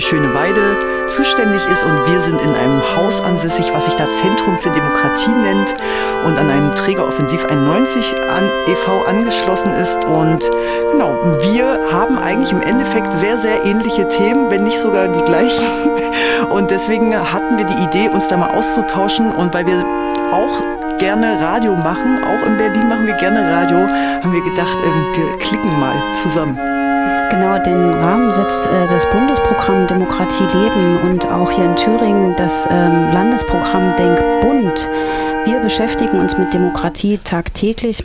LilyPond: <<
  \new Staff \with { instrumentName = "flute" } { \time 4/4 \tempo 4 = 52 d''2 e''4 f''8 a''8 | g''2 e''2 | f''4 d''4 g''2 | f''2. g''4~ |
g''4 gis''4 fis''4 gis''4 | f''4 ais''4 gis''4 f''4~ | f''4 g''4 gis''4 f''4 | g''4 f''4 g''2 | }
  \new Staff \with { instrumentName = "oboe" } { \time 4/4 a'4 g'4 b'4 c''4 | d''8 c''8 b'4 c''2~ | c''4 ais'2.~ | ais'1~ |
ais'2. gis'4~ | gis'4 cis''4 c''4 gis'4 | cis''2 c''4 ais'4~ | ais'1 | }
  \new Staff \with { instrumentName = "clarinet" } { \time 4/4 fis'4 g'2 f'8 e'8 | d'4 g'2. | f'2 dis'2 | d'2. dis'4~ |
dis'4 f'4 dis'2 | cis'4 fis'4 dis'4 cis'4 | gis'4 ais'4 dis'4 f'4 | dis'4 d'4 dis'4 d'4 | }
  \new Staff \with { instrumentName = "bassoon" } { \time 4/4 c'4. b8 a8 g8 a4 | b4 a8 g8 c'4. ais8 | a4 ais4 dis8 f8 g8 dis8 | ais2. dis'4~ |
dis'4 d'4 dis'4 c'4 | cis'4 fis4 gis4 cis'4~ | cis'8 c'8 ais4 c'4 d'4 | dis'4 ais4 dis2 | }
>>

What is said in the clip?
Schöne Weide zuständig ist. Und wir sind in einem Haus ansässig, was sich da Zentrum für Demokratie nennt und an einem Träger Offensiv 91 an e.V. angeschlossen ist. Und genau, wir haben eigentlich im Endeffekt sehr, sehr ähnliche Themen, wenn nicht sogar die gleichen. Und deswegen hatten wir die Idee, uns da mal auszutauschen. Und weil wir auch gerne Radio machen, auch in Berlin machen wir gerne Radio, haben wir gedacht, ähm, wir klicken mal zusammen. Genau, den Rahmen setzt äh, das Bundesprogramm Demokratie leben und auch hier in Thüringen das ähm, Landesprogramm Denk Bund. Wir beschäftigen uns mit Demokratie tagtäglich,